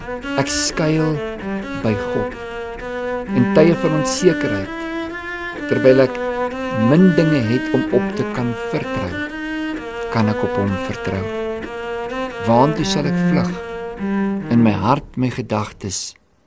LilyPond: \new Staff \with { instrumentName = "cello" } { \time 4/4 \tempo 4 = 129 b8 cis'8 d'8 cis'8 b8 a8 g8 cis'8 | b4 ais4 b4 g4 | c'4 d'4 e'4 f'4 | d'4 b4 c'4 d'4 |
dis'4 g8 gis8 ais4 c'8 d'8 | dis'4 ais4 b4 c'8 ais8 | a4 ais4 c'8 ais8 a8 g8 | f4 ais4 g4 dis4 | }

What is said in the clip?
Ek skuil by God in tye van onsekerheid terwyl ek min dinge het om op te kan vertrou, kan ek op hom vertrou. Waartoe sal ek vlug? In my hart, my gedagtes,